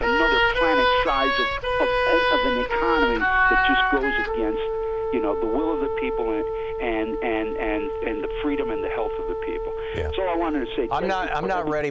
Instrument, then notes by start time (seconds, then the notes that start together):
oboe
0.01 A#4
0.55 B4
1.06 C#5
1.62 B4
2.69 A#4
3.19 F#4
4.02 G#4
4.27 A4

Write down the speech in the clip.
another planet size of, of of an economy that just goes against, you know, the will of the people and and and and, and the freedom and the health of the people. Yeah. That's all I wanted to say. I'm not. I'm not ready,